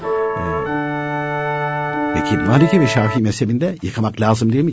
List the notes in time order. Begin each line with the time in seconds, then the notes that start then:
0.00 A3 E4 A4 C#5
0.64 D3 D4 F#5
1.93 D4
2.54 C#4 E4 E5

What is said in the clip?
E, peki Maliki ve Şafii mezhebinde yıkamak lazım değil mi?